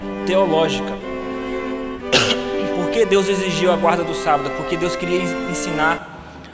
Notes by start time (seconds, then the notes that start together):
0.00 G3 D4 G4 B4
0.99 A3 C4 F#4 C5
1.99 B3 G4 D5
2.51 D4
2.99 G3 G4 B4
3.98 C4 C5 E5
5.00 A3 C4 F5
5.49 D4